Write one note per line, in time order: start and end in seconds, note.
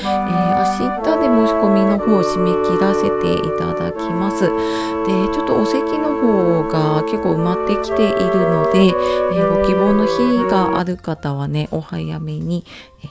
0.00 0.95 G3
0.00 1.00 B3
0.00 0.99 D5
0.00 0.99 F#5
0.95 1.94 A3
0.95 1.98 E4
0.95 1.97 C#5
0.95 1.97 E5
1.97 3.93 D3
1.97 3.94 F#4
1.97 7.87 A4
1.97 3.93 D5
3.93 8.36 A3
3.93 7.38 E4
3.93 7.36 C#5
7.36 7.85 F#4
7.36 7.86 D5
7.85 8.83 G4
7.85 9.35 C#5
7.85 8.86 E5
8.37 8.85 A#3
8.84 9.35 B3
8.84 9.33 F#4
8.84 9.84 D5
9.33 9.84 G3
9.33 10.31 G4
9.33 10.33 B4
9.84 10.33 E3
9.84 10.80 C#5
10.33 10.80 F#3
10.33 10.56 F#4
10.33 10.80 A#4
10.56 10.80 E4